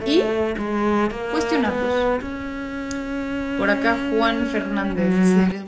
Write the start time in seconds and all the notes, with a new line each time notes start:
0.00 A3
0.57 G#3
1.10 A#3
1.65 B3
2.21 C#4
4.95 F#3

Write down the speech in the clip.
y cuestionarlos. Por acá Juan Fernández dice, eres